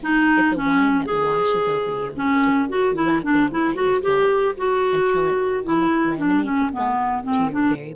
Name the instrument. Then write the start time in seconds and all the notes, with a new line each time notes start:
clarinet
0.02 D#4
0.56 C#4
1.04 G#4
2.16 C#4
2.69 F#4
2.94 E4
3.22 D4
3.50 E4
3.74 F#4
4.01 G4
4.57 F#4
5.64 E4
6.17 D4
6.43 C#4
6.72 B3
7.23 C4
7.51 D4